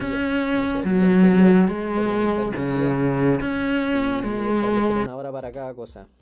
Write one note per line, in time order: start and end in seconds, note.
0.00 0.83 C#4
0.84 1.67 F#3
1.67 2.52 G#3
2.56 3.40 C#3
3.40 4.23 C#4
4.23 5.06 G#3